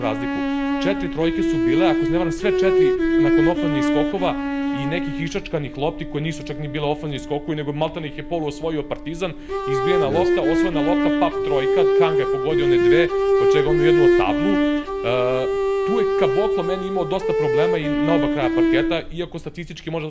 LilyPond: \new Staff \with { instrumentName = "viola" } { \time 4/4 \tempo 4 = 101 cis'2 e'2 | fis'4 e'4 d'4 cis'4~ | cis'4 d'2.~ | d'1 |
g'4 f'8 e'8 d'4 g'4~ | g'4 f'4 g'4 f'4 | d'4 g'2.~ | g'4 a'4 d'4 e'4 | }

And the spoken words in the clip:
razliku. Četiri trojke su bile, ako se ne varam, sve četiri nakon ofanzivnih skokova i nekih išačkanih lopti koje nisu čak ni bile ofanzivni skokovi, nego maltane ih je polu osvojio Partizan, izbijena Jeste. lopta, osvojena lopta, pap trojka, Kanga je pogodio one dve, od čega onu jednu od tablu. Uh, tu je Kaboklo meni imao dosta problema i na oba kraja parketa, iako statistički možda